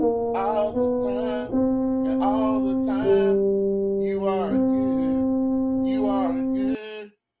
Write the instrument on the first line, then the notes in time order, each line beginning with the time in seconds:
tuba
0.00 A#3
0.74 B3
1.51 C4
3.02 G3
4.49 C4